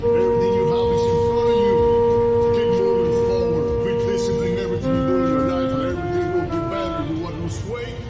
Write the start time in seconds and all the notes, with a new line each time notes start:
0.00 A#3
4.80 C4
5.93 F4
6.48 E4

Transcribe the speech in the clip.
Everything you have is in front of you. Keep moving forward. Be disciplined in everything you do in your life, and everything will be better. You want to lose weight?